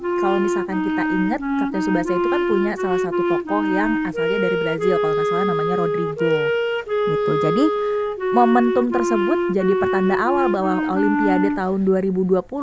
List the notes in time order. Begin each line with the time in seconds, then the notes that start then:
0.00 F4
0.67 D#4
1.37 C#4
1.70 D#4
2.04 F4
2.74 F#4
3.08 F4
3.43 D#4
4.12 A#4
4.78 G#4
6.16 A#4
6.86 G#4
8.17 F#4
8.89 F4
9.55 F#4
10.22 F4
10.57 D#4
10.91 D4